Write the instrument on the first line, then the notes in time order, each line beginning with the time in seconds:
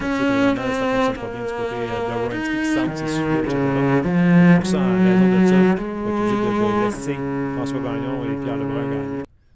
cello
0.00 C#4
0.57 C4
1.15 A#3
2.31 D#4
2.86 D#3
3.46 C#3
4.03 F3
4.62 F#3
5.77 G#3
6.93 C#3